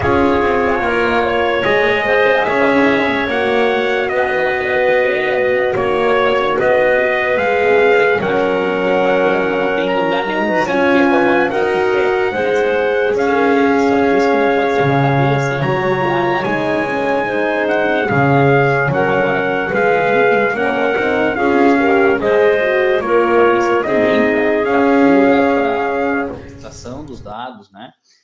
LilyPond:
<<
  \new Staff \with { instrumentName = "trumpet" } { \time 4/4 \tempo 4 = 73 cis''2 dis''4 e''4 | fis''4 dis''2 cis''4 | dis''4 f''4 fis''2 | ais''4 gis''4 fis''2 |
f''2. ais''4 | gis''4. fis''8 f''4 fis''4 | f''4 fis''4 f''4 dis''4 | cis''4 dis''4 f''2 | }
  \new Staff \with { instrumentName = "clarinet" } { \time 4/4 gis'4 ais'8 cis''4 c''8 cis''4~ | cis''4 b'2 cis''4 | b'2 ais'2~ | ais'8. b'16 cis''8 b'8 ais'4 c''4 |
cis''1~ | cis''4 c''4 gis'4 ais'4 | b'4 ais'4 gis'8 ais'8 c''4 | ais'4 gis'2. | }
  \new Staff \with { instrumentName = "horn" } { \time 4/4 f'2 gis'2 | fis'1~ | fis'4 gis'4 cis'2~ | cis'8 dis'8 f'4 fis'4 gis'4~ |
gis'2. fis'8 f'8 | dis'8 cis'8 dis'4 cis'2 | gis'4 cis'8 dis'8 f'8 g'8 gis'8 fis'8 | f'4 dis'4 cis'2 | }
  \new Staff \with { instrumentName = "double bass" } { \time 4/4 cis'8 c'8 ais4 gis4 cis'4 | ais4 b2 ais4 | b4 gis4 fis2~ | fis4 cis'4 dis'4 gis4 |
cis'2 cis4 fis4 | gis2 cis4 fis4 | gis4 ais8 c'8 cis'4 gis4 | ais4 c'4 cis'2 | }
>>